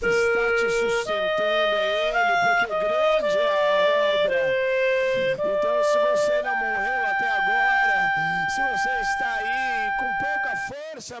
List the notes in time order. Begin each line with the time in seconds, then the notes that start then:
0.01 A#4
1.05 D#5
2.12 F5
2.68 D#5
3.21 D5
4.28 C5
5.37 D5
6.44 G5